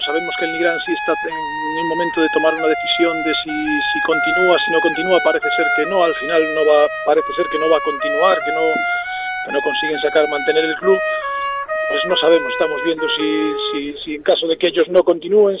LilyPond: \new Staff \with { instrumentName = "trumpet" } { \time 4/4 \tempo 4 = 139 fis''2 gis''4 ais''4~ | ais''4 gis''4 f''2 | fis''8 gis''4 f''4 gis''4 fis''8~ | fis''8 f''4 dis''2~ dis''8~ |
dis''8 cis''2 dis''4 f''8~ | f''4 fis''4 gis''4 fis''4~ | fis''4 dis''4 cis''4 dis''4 | b'2 ais'8 gis'4. | }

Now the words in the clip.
Sabemos que el Nigrán sí está en el momento de tomar una decisión de si, si continúa, si no continúa, parece ser que no, al final no va, parece ser que no va a continuar, que no, que no consiguen sacar, mantener el club. Pues no sabemos, estamos viendo si, si, si en caso de que ellos no continúen,